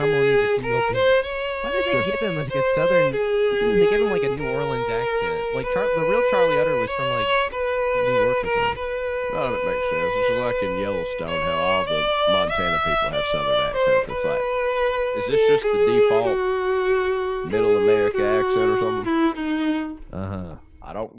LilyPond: \new Staff \with { instrumentName = "violin" } { \time 4/4 \tempo 4 = 96 gis'4 ais'8 c''8 cis''2 | c''4 gis'2 ais'4~ | ais'4 b'2 cis''4 | b'4. ais'8 b'2~ |
b'2 cis''4 d''4 | e''4 d''4 c''8 b'4.~ | b'8 a'8 gis'4 fis'2 | gis'4 fis'4. e'8 dis'4 | }